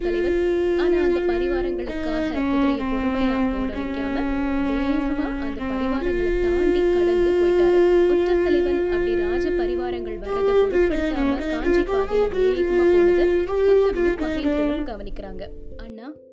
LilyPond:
\new Staff \with { instrumentName = "viola" } { \time 4/4 \tempo 4 = 129 f'1 | dis'4 cis'4 c'2 | cis'1 | c'4 f'2.~ |
f'1~ | f'2 g'4 f'8 dis'8 | cis'8 dis'8 f'8 g'8 gis'8 fis'8 f'4~ | f'4 g'4 f'8 dis'8 d'4 | }